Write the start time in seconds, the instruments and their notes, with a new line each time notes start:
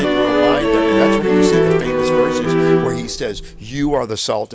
0.00 cello B3, viola D4, violin F#4 D5
0.30 violin G#4
0.59 cello A3, viola E4, violin A4 C#5
0.90 cello G3
1.21 cello F#3, viola F#4, violin A4
1.27 violin D4
1.51 cello E3, violin E4
1.67 violin G4
1.83 cello D#3, viola B3, violin F#4 B4
2.42 cello E3, violin E4 G4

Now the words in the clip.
in to remind them. And that's where you see the famous verses where he says, You are the salt